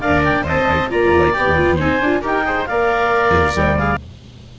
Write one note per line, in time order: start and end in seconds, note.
0.00 0.46 D4
0.00 0.43 A#4
0.00 0.44 D5
0.00 0.22 F5
0.23 0.45 G5
0.43 0.92 C4
0.43 0.87 C5
0.43 0.90 D#5
0.43 0.90 A5
0.89 1.36 A#3
0.89 1.33 F4
0.89 1.75 D5
0.89 1.33 A#5
1.33 1.79 B3
1.33 1.56 G4
1.33 1.77 G5
1.56 1.78 F4
1.75 2.00 C4
1.75 2.00 D#4
1.75 2.19 C5
1.75 2.23 G#5
2.00 2.22 D4
2.00 2.21 F4
2.21 2.68 D#4
2.21 2.43 G4
2.21 2.43 A#4
2.21 2.65 G5
2.45 2.67 G#4
2.45 2.68 C5
2.65 3.54 A#3
2.65 3.78 A#4
2.65 3.97 D5
2.65 3.54 F5
3.54 3.97 G3
3.54 3.77 G5
3.78 3.97 G#4
3.78 3.97 F5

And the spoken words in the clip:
I mean, I I like when he is um